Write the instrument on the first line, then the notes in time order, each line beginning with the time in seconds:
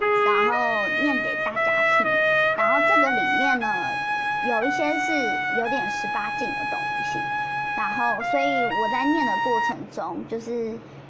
trumpet
0.00 G#4
0.51 D#5
1.55 E5
2.04 D#5
2.57 E5
3.06 F#5
3.60 G#5
4.61 F#5
5.64 G#5
8.20 F5
8.70 A#5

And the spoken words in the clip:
然后念给大家听，然后这个里面呢，有一些是有点十八禁的东西，然后所以我在念的过程中，就是